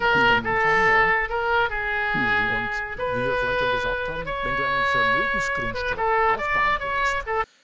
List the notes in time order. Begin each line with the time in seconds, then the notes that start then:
0.00 A#4
0.44 A4
1.29 A#4
1.69 G#4
2.98 B4
4.25 C#5
5.74 B4
5.97 A4
6.38 D5
6.79 C#5
7.26 A4